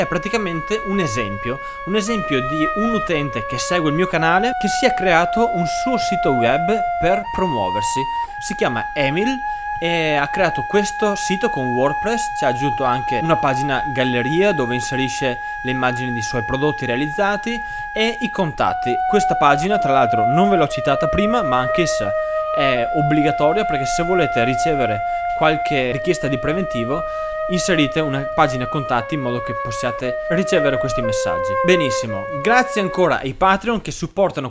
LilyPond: \new Staff \with { instrumentName = "flute" } { \time 4/4 \tempo 4 = 58 cis''2 dis''4 cis''4 | fis''4 f''2 ais''4 | gis''1~ | gis''1~ |
gis''2 fis''4 f''4 | dis''2 f''2~ | f''4 dis''2. | cis''4 dis''4 c''4 cis''4 | }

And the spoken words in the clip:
è praticamente un esempio, un esempio di un utente che segue il mio canale che si è creato un suo sito web per promuoversi. Si chiama Emil e ha creato questo sito con WordPress, ci ha aggiunto anche una pagina galleria dove inserisce le immagini dei suoi prodotti realizzati e i contatti. Questa pagina, tra l'altro, non ve l'ho citata prima, ma anch'essa è obbligatoria perché se volete ricevere qualche richiesta di preventivo inserite una pagina contatti in modo che possiate ricevere questi messaggi. Benissimo, grazie ancora ai Patreon che supportano